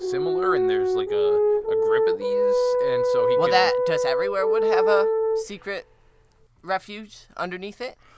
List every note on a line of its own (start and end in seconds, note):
0.00 1.06 F#4
1.06 1.61 G#4
1.64 2.18 A4
2.20 4.38 B4
4.38 5.47 A4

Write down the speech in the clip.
similar, and there's like a, a grip of these, and so he Well, could, that does every weirwood have a secret refuge underneath it.